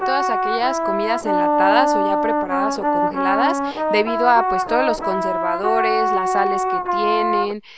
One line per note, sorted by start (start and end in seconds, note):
0.00 0.61 F#4
0.61 1.24 E4
1.24 2.47 D4
2.47 2.78 C#4
2.81 3.12 D4
3.12 3.75 C#4
3.75 4.05 D#4
4.05 4.35 E4
4.35 4.66 F#4
4.67 4.98 D#4
5.01 5.62 E4
5.62 6.85 F#4
6.85 7.47 F4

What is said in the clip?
todas aquellas comidas enlatadas o ya preparadas o congeladas debido a pues todos los conservadores, las sales que tienen